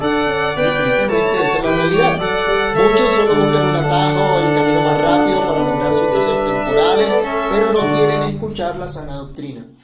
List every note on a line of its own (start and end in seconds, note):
0.00 0.26 D4
0.00 0.55 A4
0.00 1.08 D5
0.00 0.56 F#5
0.26 0.54 C#4
0.55 1.08 B3
0.55 1.10 B4
0.55 1.08 G5
1.08 1.63 A3
1.08 1.36 E4
1.08 1.62 C#5
1.08 1.63 A5
1.36 1.62 F#4
1.62 2.18 E3
1.62 2.16 G4
1.62 1.91 B4
1.62 2.18 G5
1.92 2.16 C#5
2.16 2.45 F#3
2.16 3.82 A4
2.16 2.71 D5
2.16 2.75 F#5
2.46 2.73 G3
2.74 3.28 A3
2.74 3.26 C#5
2.74 3.26 E5
3.26 5.05 D3
3.26 3.80 D5
3.26 6.12 F#5
3.81 6.96 D4
3.81 5.57 A4
5.05 5.31 D4
5.31 5.57 C#4
5.57 5.84 B3
5.57 6.65 B4
5.88 6.10 A3
6.10 6.65 G3
6.10 6.95 E5
6.65 7.78 A3
6.65 8.28 A4
6.95 7.08 C#4
6.95 7.22 D5
7.08 7.21 B3
7.22 7.76 C#4
7.22 7.75 E5
7.75 8.35 D3
7.75 8.31 F#4
7.75 8.30 D5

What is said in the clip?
¿Sí? Tristemente, esa es la realidad. Muchos solo buscan un atajo, el camino más rápido para lograr sus deseos temporales, pero no quieren escuchar la sana doctrina.